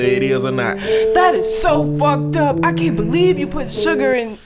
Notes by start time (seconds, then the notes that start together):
0.00 G3
0.85 A3
1.67 D3
2.50 E3
3.32 F#3
3.74 G#3